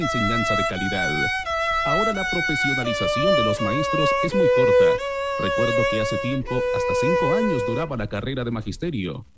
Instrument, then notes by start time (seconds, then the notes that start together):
violin
0.00 E5
0.74 F#5
1.44 E5
2.14 F#5
2.84 D5
3.58 C#5
4.31 B4
4.98 C#5
6.46 B4